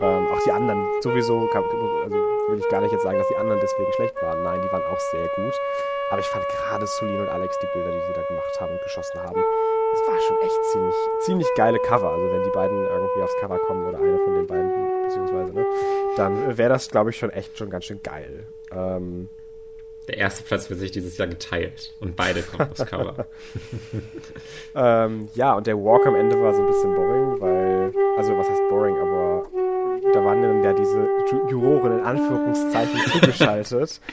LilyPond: \new Staff \with { instrumentName = "saxophone" } { \time 4/4 \tempo 4 = 58 gis'4 ais'4 gis'8 ais'8 c''4 | cis''1~ | cis''4 a'2 b'4~ | b'4 a'8 g'8 fis'4 g'4 |
a'1~ | a'1~ | a'4 g'4. fis'8 g'4~ | g'8 fis'8 g'4. fis'8 d'4 | }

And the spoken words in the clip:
Ähm, auch die anderen sowieso, also will ich gar nicht jetzt sagen, dass die anderen deswegen schlecht waren. Nein, die waren auch sehr gut. Aber ich fand gerade Sulin und Alex, die Bilder, die sie da gemacht haben und geschossen haben, es war schon echt ziemlich, ziemlich geile Cover. Also wenn die beiden irgendwie aufs Cover kommen oder einer von den beiden, beziehungsweise, ne, dann wäre das, glaube ich, schon echt schon ganz schön geil. Ähm, der erste Platz wird sich dieses Jahr geteilt und beide kommen aufs Cover. ähm, ja, und der Walk am Ende war so ein bisschen boring, weil, also was heißt boring, aber da waren dann ja diese Juroren in Anführungszeichen zugeschaltet.